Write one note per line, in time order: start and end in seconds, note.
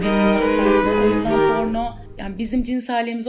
0.00 0.41 G3
0.00 1.69 D#4
0.00 0.62 A#4
0.00 0.39 D#5
0.39 0.83 G#3
0.39 1.23 B4
0.62 0.84 G4
0.83 1.24 G#2
0.83 1.26 G#4
1.24 1.66 D#3
1.24 1.70 G4
1.24 1.72 A#4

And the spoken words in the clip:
birbirinden farklı. O yüzden porno yani bizim cinselliğimizi